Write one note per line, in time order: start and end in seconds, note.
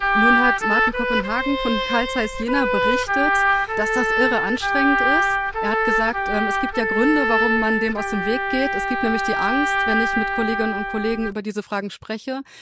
0.00 0.60 G4
0.60 0.90 A4
0.93 1.23 B4
1.23 2.45 C5
2.47 3.06 B4
3.06 3.67 G4
3.67 4.59 A4
4.61 5.52 G4
5.54 6.12 A4
6.12 6.72 G4
6.72 7.95 A4
7.95 11.32 G4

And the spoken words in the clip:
Nun hat Martin Kopenhagen von Karl Zeiss Jena berichtet, dass das irre anstrengend ist. Er hat gesagt, ähm, es gibt ja Gründe, warum man dem aus dem Weg geht. Es gibt nämlich die Angst, wenn ich mit Kolleginnen und Kollegen über diese Fragen spreche,